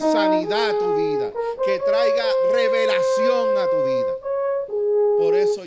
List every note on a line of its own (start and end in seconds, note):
0.00 0.43 D#4
0.43 1.32 G#4
1.34 1.57 A#4
1.57 1.79 C5
1.79 2.22 C#5
2.22 4.22 C5
4.22 4.66 C#5
4.68 5.57 G#4